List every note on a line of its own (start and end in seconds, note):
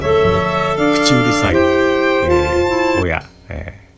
0.00 0.77 A3
0.00 1.51 A4
0.00 0.76 C#5
0.00 0.76 E5
0.76 1.50 D4
0.76 1.51 D5
0.76 1.52 F5
1.50 2.26 E4
1.50 2.27 G4
1.50 3.03 C5
1.50 2.29 G5
2.26 3.02 F4
2.26 2.65 F4
2.26 3.03 A5
2.67 3.03 E4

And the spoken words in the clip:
あ、ね、口うるさい、えー、親、えー、